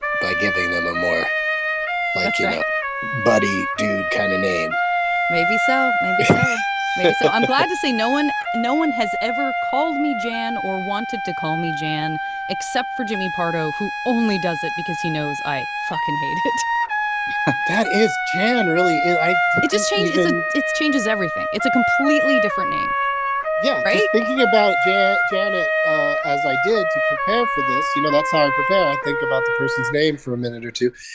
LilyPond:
\new Staff \with { instrumentName = "trumpet" } { \time 4/4 \tempo 4 = 64 d''4 dis''4 f''8. dis''16 cis''4 | dis''4 f''2 g''4 | gis''4 f''2 g''4~ | g''2 gis''2~ |
gis''4 ais''4 gis''4 fis''4 | f''4 dis''2 f''8 dis''8 | cis''4 dis''4 f''4 dis''4 | f''8 dis''8 cis''4 c''4 ais'4 | }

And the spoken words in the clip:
by giving them a more, like, That's you right. know, buddy dude kind of name. Maybe so. Maybe so. Maybe so. I'm glad to say no one no one has ever called me Jan or wanted to call me Jan except for Jimmy Pardo who only does it because he knows I fucking hate it. That is Jan, really. Is, I It just changes even- it's a, it changes everything. It's a completely different name. Yeah right? just thinking about Jan- janet uh, as i did to prepare for this you know that's how i prepare i think about the person's name for a minute or two